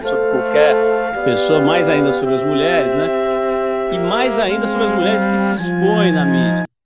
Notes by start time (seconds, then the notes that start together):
0.00 A3 A4 C5 F5
1.12 B3 G4 D5
2.23 C4 C5 E5
3.91 A#3
4.46 G#3 C4 F5
5.01 G3
5.56 F3 F4 G#5
6.15 D#4